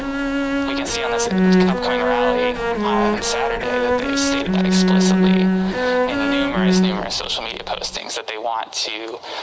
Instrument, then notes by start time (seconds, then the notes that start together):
cello
0.00 C#4
0.89 A#3
1.30 F#3
1.71 B3
2.55 A#3
2.75 G#3
3.19 A#3
3.62 B3
4.02 C#4
4.46 F#3
5.73 B3
6.10 C#4
6.55 F#3